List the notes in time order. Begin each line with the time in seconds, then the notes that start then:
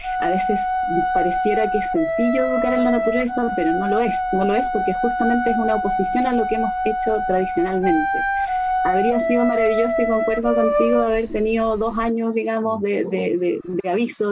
0.00 F#5
1.94 E5
3.26 F#5
7.81 G5
8.46 F#5
9.11 E5
10.42 D5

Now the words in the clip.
a veces pareciera que es sencillo educar en la naturaleza, pero no lo es, no lo es porque justamente es una oposición a lo que hemos hecho tradicionalmente. Habría sido maravilloso y concuerdo contigo haber tenido dos años, digamos, de, de, de, aviso,